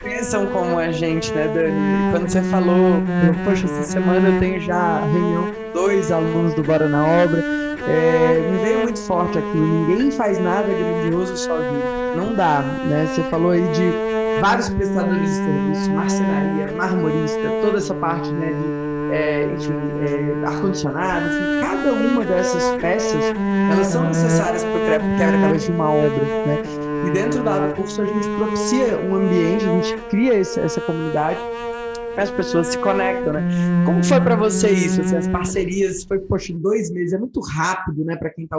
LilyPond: \new Staff \with { instrumentName = "cello" } { \time 4/4 \tempo 4 = 54 b4 a8 g8 fis8. f16 fis16 d16 fis8 | gis4 a4 d'4 b8 a8 | gis4 a4 b4 c'4 | a4 g2 a4 |
d2. d'8 cis'8 | b8 a8 g8 e8 a8 g8 a4 | d4 gis4 a4 ais4~ | ais4 b4 f4 fis4 | }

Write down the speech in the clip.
pensam como a gente, né, Dani? Quando você falou, falou, poxa, essa semana eu tenho já reunião com dois alunos do Bora na Obra, é, me veio muito forte aquilo, ninguém faz nada grandioso sozinho, não dá, né? Você falou aí de vários prestadores de serviço, marcenaria, marmorista, toda essa parte né, de, é, enfim, é, ar-condicionado, enfim, cada uma dessas peças, elas são necessárias para o quebra-cabeça de uma obra, né? E dentro do curso a gente propicia um ambiente, a gente cria essa, essa comunidade, as pessoas se conectam, né? Como foi para você isso? Assim, as parcerias, foi, poxa, em dois meses, é muito rápido, né, para quem está